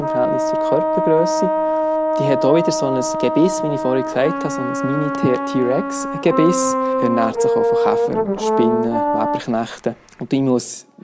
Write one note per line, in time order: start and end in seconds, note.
0.00 4.17 D#4
4.18 6.27 C#4
6.29 7.33 C4
7.33 8.11 A#3
8.12 8.23 A3
8.23 8.36 G3
8.38 8.90 A3
8.90 9.42 D4